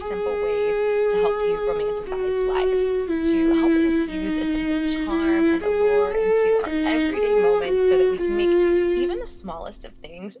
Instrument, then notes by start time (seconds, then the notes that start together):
viola
0.00 G#4
2.06 F#4
3.07 E4
4.08 D#4
5.09 E4
5.60 G#4
6.12 A4
6.65 D#4
7.13 G#4
7.65 F#4
8.18 F4